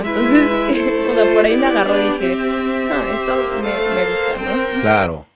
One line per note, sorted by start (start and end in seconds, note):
0.00 0.72 G#3
0.00 1.13 E4
0.00 0.74 B4
0.00 0.73 E5
0.73 1.49 A3
0.73 1.46 A4
0.73 1.45 C5
1.13 1.48 F4
1.46 2.19 B3
1.46 1.84 E4
1.46 2.91 G4
1.46 2.18 D5
1.84 2.19 D4
2.19 2.91 C4
2.19 3.28 C4
2.19 3.62 E5
2.92 3.62 G4
2.92 5.07 C5
3.29 3.63 A#3
3.62 3.99 A3
3.62 4.35 A4
3.62 4.35 F5
4.00 4.35 A#3
4.35 4.71 C4
4.35 5.07 A#4
4.35 5.07 G5
4.72 5.07 A#3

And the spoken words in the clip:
Entonces, o sea, por ahí me agarró y dije, ah, esto me, me gusta, ¿no? Claro.